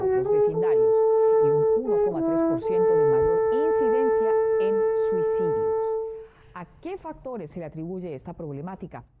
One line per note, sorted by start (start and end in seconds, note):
0.00 0.25 F#4
0.25 0.51 G#4
0.53 1.85 A4
1.85 2.11 G#4
2.11 2.61 E4
2.61 6.30 A4